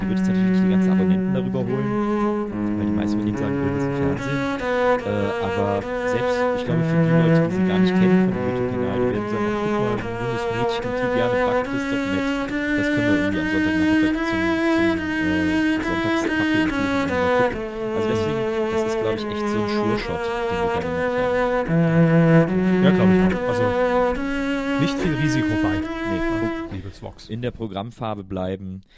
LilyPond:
\new Staff \with { instrumentName = "cello" } { \time 4/4 \tempo 4 = 72 fis2 gis4 gis,4 | cis4 cis'8 b8 ais4 b4 | e4 fis4 b,4 gis4 | ais4 b4 cis'4 d'4 |
dis'4 e'4 dis'4 e'8 dis'8 | cis'8 b8 a2 gis4 | ais4 b4 e4 fis4 | b4 cis'4 dis'4 e'4 | }